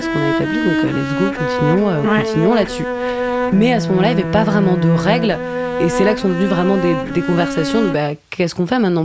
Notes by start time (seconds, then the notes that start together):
0.00 E4
0.43 D#4
0.90 C#4
1.35 B3
1.78 A3
2.67 B3
3.53 E3
5.31 B3
6.18 C4
7.08 C#4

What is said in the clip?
ce qu'on a établi. Donc euh, let's go, continuons, continuons là-dessus. Mais à ce moment-là, il n'y avait pas vraiment de règles. Et c'est là que sont venues vraiment des, conversations de bah, qu'est-ce qu'on fait maintenant?